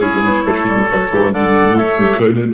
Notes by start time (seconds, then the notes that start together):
0.00 C#4 E4 G#4 C#5
0.24 B3
0.44 A3 A4
0.67 G3
0.87 F#3 F#4
1.09 E3 G4
1.32 D3 A4 D5 F#5
1.75 A3 C#5 E5
1.97 G4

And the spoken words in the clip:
es sind verschiedene Faktoren, die die nutzen können